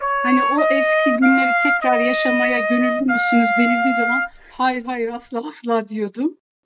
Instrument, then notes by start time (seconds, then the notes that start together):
trumpet
0.00 C#5
0.57 D#5
1.21 F5
1.81 D#5
3.08 F5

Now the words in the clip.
hani o eski günleri tekrar yaşamaya gönüllü müsünüz denildiği zaman hayır hayır asla asla diyordum.